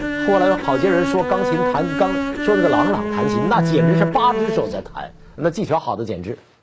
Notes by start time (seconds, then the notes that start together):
0.00 D4
0.61 C#4
1.18 B3
1.76 C#4
2.36 D4
2.94 G#3
3.53 E3
4.12 A3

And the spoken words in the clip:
后来有好些人说，钢琴弹钢，说那个郎朗弹琴，那简直是八只手在弹，那技巧好的简直